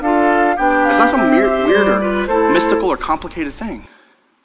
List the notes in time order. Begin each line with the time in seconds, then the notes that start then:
0.00 D4 F4 A4 F5
0.56 B3 D4 G4 G5
0.84 F5
1.15 C4 E5
1.41 G4 C5
1.68 G3 D5
2.00 F4 B4
2.26 A3 E4 A4 C5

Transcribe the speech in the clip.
It's not some weird or mystical or complicated thing.